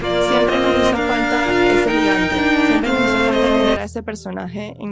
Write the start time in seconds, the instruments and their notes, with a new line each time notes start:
0.00 cello A#3, viola A#3, violin F4 D5
0.47 cello C4, violin D#5
0.92 cello D4, violin A#4 F5
1.45 viola F4
1.86 viola D#4, cello D#4, violin G5
2.36 viola D4
2.82 cello A3, viola C4, violin C5 F5
3.32 violin D#5